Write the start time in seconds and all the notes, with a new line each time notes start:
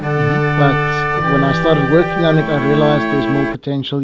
0.00 D3 A4 D5 F#5
1.20 E3 G4 G5
2.36 A3 E4 C#5